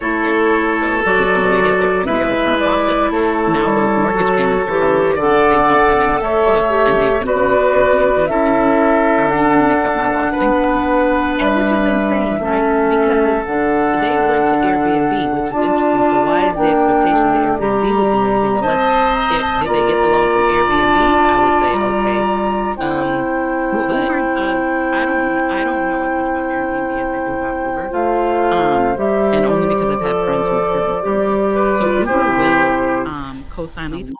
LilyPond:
<<
  \new Staff \with { instrumentName = "flute" } { \time 4/4 \tempo 4 = 58 cis''4 d''4 e''8 d''8 cis''4~ | cis''4 fis''4 e''4 d''4 | e''4 fis''2 e''4~ | e''4 fis''2 a''4 |
g''4 ais''4 a''8 ais''16 a''16 ais''4 | a''4 ais''4 g''2~ | g''2. f''4 | e''8 d''2~ d''8 c''4 | }
  \new Staff \with { instrumentName = "oboe" } { \time 4/4 a'2 b'4 a'4~ | a'4 d''4 cis''4 b'4 | a'2 b'2 | a'2. d''4~ |
d''2 dis''4 d''4~ | d''2 c''2~ | c''1~ | c''2~ c''8 b'8 g'4 | }
  \new Staff \with { instrumentName = "clarinet" } { \time 4/4 e'4 fis'4 e'2 | fis'8 g'8 a'4. g'8 fis'4 | e'4 d'2. | cis'4 d'2 f'4 |
d'4 g'4 c''4 f'4~ | f'2 e'2~ | e'2. f'4 | g'4 a'4 g'8. f'16 e'4 | }
  \new Staff \with { instrumentName = "bassoon" } { \time 4/4 a4 fis4 gis4 a8 g8 | fis8 e8 d4 a4 b4 | cis'4 d'4 b4 g4 | a4 d2 d'4 |
ais8 a8 g4 c'4 ais4 | d'4 g4 c'2~ | c'2. a4 | g4 f4 g4 c4 | }
>>